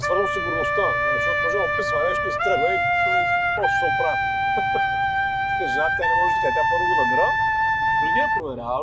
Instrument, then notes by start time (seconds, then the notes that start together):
trumpet
0.02 D5
2.38 F5
3.62 G5
6.01 A5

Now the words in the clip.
свързано с сигурността, нали, защото мъжът описва нещо и стръгва и нали, после се оправя. Тук жена тя не може така, тя първо го намира, другия проверява